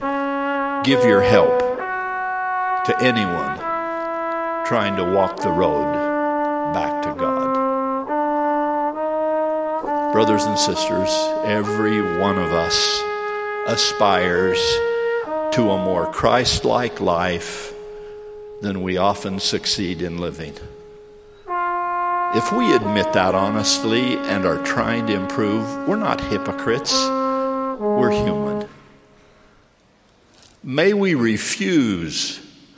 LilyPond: \new Staff \with { instrumentName = "trombone" } { \time 4/4 \tempo 4 = 67 cis'4 b4 fis'2 | e'2 d'2 | c'4 d'4 dis'4 d'4 | dis'4 gis'2. |
ais'4 dis'4 gis'2~ | gis'1 | f'4. dis'8 cis'2~ | cis'2 c'4 gis4 | }